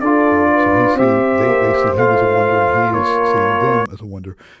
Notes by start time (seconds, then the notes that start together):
0.00 D4 F4 A4 D5
0.50 B4
0.94 C4 G4 C5 E5
1.46 A#3
1.95 A3 F4 F5
2.91 A#3 A#4 C#5